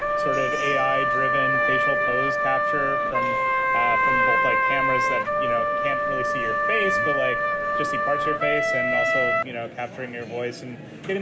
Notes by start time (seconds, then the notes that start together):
0.00 D5
3.13 C5
5.25 D5
8.40 E5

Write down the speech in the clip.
sort of AI driven facial pose capture from uh, from both like cameras that you know can't really see your face, but like just see parts of your face, and also you know capturing your voice and getting